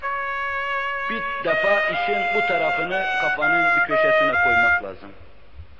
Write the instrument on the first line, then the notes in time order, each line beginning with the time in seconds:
trumpet
0.02 C#5
1.46 D#5
1.92 F5
2.90 F#5
3.40 F5
3.89 D#5
4.32 F5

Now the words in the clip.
Bir defa işin bu tarafını kafanın bir köşesine koymak lazım.